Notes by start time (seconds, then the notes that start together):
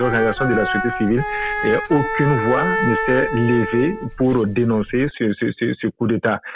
0.00 G4
0.35 F#4
1.17 G#4
1.89 A4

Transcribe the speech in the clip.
organisations de la société civile, et aucune voix ne s'est levée pour dénoncer ce, ce, ce coup d'État.